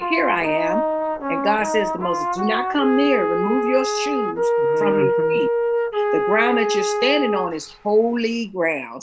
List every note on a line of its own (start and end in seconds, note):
0.00 0.39 F4
0.42 1.19 D#4
1.19 1.59 C#4
1.59 1.99 D#4
2.00 2.38 F4
2.38 2.77 F#4
2.77 4.35 G#4
4.35 5.92 A#4
5.92 7.50 G#4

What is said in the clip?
Here I am. And God says to Moses, Do not come near. Remove your shoes mm-hmm. from your mm-hmm. feet. The ground that you're standing on is holy ground.